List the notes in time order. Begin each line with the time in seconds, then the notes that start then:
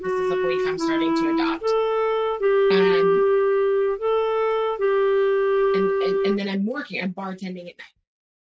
0.00 F#4
0.76 E4
1.60 A4
2.39 G4
3.98 A4
4.78 G4